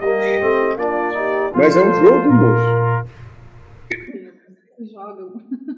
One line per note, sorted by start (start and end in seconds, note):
0.00 0.38 G3
0.00 0.40 A#3
0.00 0.76 G4
0.00 0.76 D#5
0.40 0.76 A3
0.40 0.78 C4
0.76 1.52 A#3
0.76 1.13 D4
0.76 1.16 F4
0.76 1.54 D5
1.13 1.51 D#4
1.13 1.54 G4
1.53 2.28 F3
1.53 3.05 F4
1.53 2.31 A4
1.53 2.29 C5
2.28 3.04 A#2
2.28 3.05 A#4
2.28 3.07 A#4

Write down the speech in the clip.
Mas é um jogo, moço. Jogam.